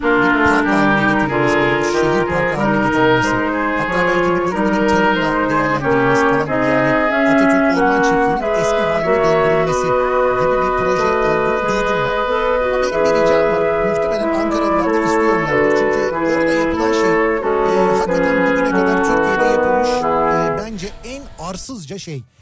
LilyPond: <<
  \new Staff \with { instrumentName = "flute" } { \time 4/4 \tempo 4 = 93 ais'1~ | ais'4 c''4 cis''4 ais'4 | c''4 cis''4 dis''4 e''4 | fis''4 e''2 dis''4~ |
dis''1 | e''2~ e''8 d''8 cis''4 | b'2 cis''4 a'4 | b'4 a'4 b'4 gis'4 | }
  \new Staff \with { instrumentName = "oboe" } { \time 4/4 f'4 g'4 gis'4 g'8 gis'8 | ais'4. gis'4. ais'4~ | ais'8 gis'8 g'4 gis'2 | fis'4 b'4 cis''4 b'4~ |
b'1~ | b'2. a'4~ | a'4 gis'4 a'4 cis'4 | gis'4 fis'2 e'4 | }
  \new Staff \with { instrumentName = "clarinet" } { \time 4/4 d'4. dis'8 f'2 | dis'2 f'4 dis'4~ | dis'4 cis'4 dis'4 cis'4~ | cis'4 gis'4 fis'2~ |
fis'2 gis'4 a'8 fis'8 | gis'2 e'2 | fis'4 e'2 fis'4 | cis'2 b2 | }
  \new Staff \with { instrumentName = "bassoon" } { \time 4/4 ais8 a8 g4 d4 dis8 f8 | g8 dis8 gis4 f4 g4 | gis4 ais4 c'4 cis'4 | ais4 gis4 ais4 b4~ |
b4 a4 gis4 b4 | e2 gis4 a4 | d4 e4 a4 gis8 fis8 | f4 fis8 e8 dis4 e4 | }
>>